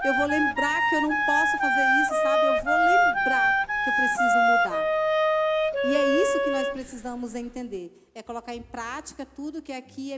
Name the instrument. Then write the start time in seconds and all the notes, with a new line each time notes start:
clarinet
0.00 G5
0.27 G#5
0.55 A#5
1.08 G#5
1.59 G5
2.09 D#5
2.65 F5
3.13 G5
3.67 G#5
4.16 F5
4.69 D#5
5.73 C#5